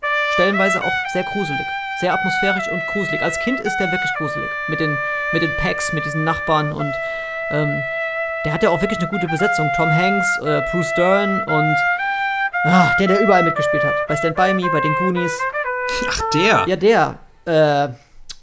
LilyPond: \new Staff \with { instrumentName = "trumpet" } { \time 4/4 \tempo 4 = 115 d''4 e''8 fis''8 g''2 | fis''4 e''2 fis''4 | d''1~ | d''4 e''2.~ |
e''4. f''16 g''16 f''2 | e''2 f''4 g''4 | f''4 e''4 d''4 e''8 d''8 | c''4 b'8 c''16 d''16 b'4 a'4 | }